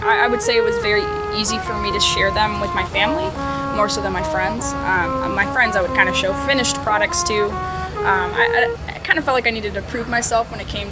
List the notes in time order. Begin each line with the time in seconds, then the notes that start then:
0.01 G#4
0.42 A#4
0.82 G#4
1.47 F#4
1.66 F4
2.95 D#4
3.33 C#4
4.16 D#4
4.59 C#4
5.00 C4
5.40 C#4
5.63 F#4
5.86 C4
6.25 C#4
6.90 D#4
7.08 F4
7.50 F#4
7.95 G#4
8.34 A#4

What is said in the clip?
I, I would say it was very easy for me to share them with my family more so than my friends. Um, my friends, I would kind of show finished products to. Um, I, I, kind of felt like I needed to prove myself when it came